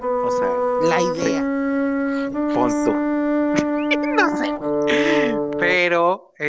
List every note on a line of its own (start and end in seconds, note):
0.00 1.15 B3
1.15 2.31 C#4
2.32 4.59 D4
4.59 5.75 D3